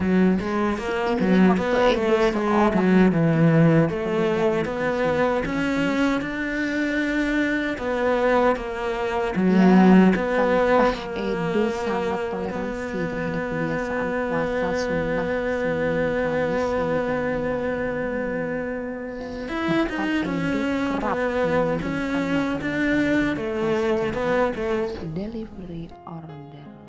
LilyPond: \new Staff \with { instrumentName = "cello" } { \time 4/4 \tempo 4 = 77 fis8 gis8 ais8 fis8 b8 a8 gis8 fis8 | e4 a4 b4 cis'4 | d'2 b4 ais4 | fis4 b4 ais2 |
b1~ | b1~ | b4 e'8 dis'8 cis'4 b4 | cis'4 d'4 a4 b8 a8 | }